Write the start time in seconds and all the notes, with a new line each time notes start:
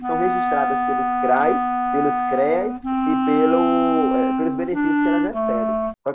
0.00 B3
2.82 C4
4.71 D4
5.30 A3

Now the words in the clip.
são registradas pelos CRAs, pelos CREAs e pelo, é, pelos benefícios que elas recebem. Só